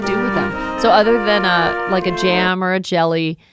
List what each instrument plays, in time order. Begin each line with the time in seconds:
0.00 saxophone G4, trumpet A#4, oboe D5
0.08 cello G3
0.28 saxophone F4
0.50 cello C4, saxophone D#4, oboe D#5
0.76 trumpet A4
1.02 cello A#3, saxophone F4, trumpet A#4, oboe D5
1.99 cello A3, trumpet C5, oboe C5
2.26 saxophone D#4